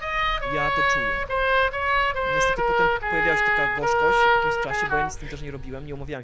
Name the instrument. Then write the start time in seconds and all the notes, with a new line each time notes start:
oboe
0.00 D#5
0.40 C#5
1.28 C5
1.72 C#5
2.14 C5
2.56 A#4
3.01 G#4
3.81 A#4
4.68 G#4
4.89 F#4